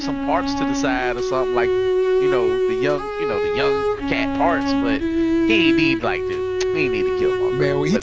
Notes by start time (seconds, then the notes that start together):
0.00 C#4
0.99 F#4
2.98 G#4
3.99 C#4
4.99 E4
6.01 F#4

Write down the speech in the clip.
some parts to the side or something like, you know, the young, you know, the young cat parts, but he ain't need like to, he ain't need to kill Mark. Man, when he But-